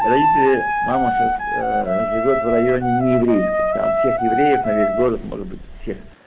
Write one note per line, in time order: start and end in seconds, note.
0.00 0.46 A5
0.46 0.91 G#5
0.91 1.37 F#5
1.38 1.60 G#5
1.60 1.83 F#5
1.85 2.78 E5
2.79 3.00 F#5
3.00 3.23 E5
3.26 3.72 D#5
3.72 4.17 E5
4.17 4.63 F#5
4.63 5.10 E5